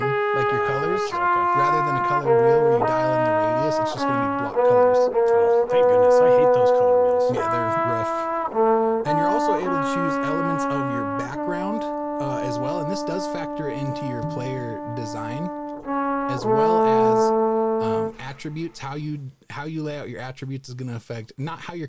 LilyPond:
\new Staff \with { instrumentName = "trombone" } { \time 4/4 \tempo 4 = 106 gis'2 f'2 | ais4 dis'2 cis'4 | b4 ais4 b2~ | b4 e'2 a4 |
d'4 cis'2. | d'1~ | d'1 | cis'4 a2. | }